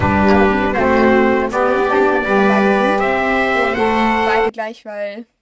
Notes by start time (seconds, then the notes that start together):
0.00 G3 D4 G4 B4
0.73 A3 C4 F#4 C5
1.50 B3 G4 D5
1.87 D4
2.24 G3 G4 B4
2.99 C4 C5 E5
3.74 A3 A4 F#5